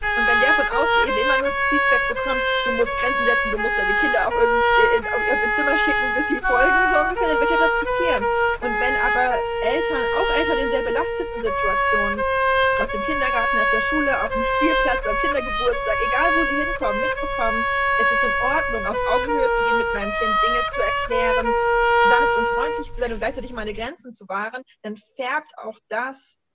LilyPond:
\new Staff \with { instrumentName = "oboe" } { \time 4/4 \tempo 4 = 84 gis'4 ais'8 c''8 cis''4 c''4 | cis''4 gis'4 ais'4 gis'4~ | gis'4 fis'4 ais'4 b'8 ais'8 | gis'4 ais'2. |
cis''4 c''4 cis''2 | c''4 cis''8 dis''8 cis''4. c''8 | cis''2~ cis''8 b'8 ais'4 | dis''4 cis''8 b'8 ais'2 | }